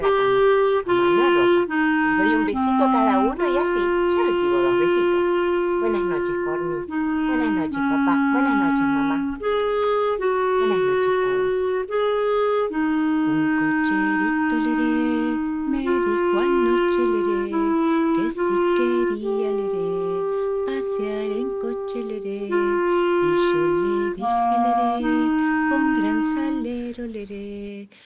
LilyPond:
\new Staff \with { instrumentName = "clarinet" } { \time 4/4 \tempo 4 = 72 g'4 f'4 dis'4 c'4 | f'1~ | f'16 dis'4 cis'2 gis'8.~ | gis'16 fis'2 gis'4 dis'8.~ |
dis'2. f'4~ | f'4 e'4 f'4 g'4~ | g'2. f'4~ | f'4 ais4 dis'2 | }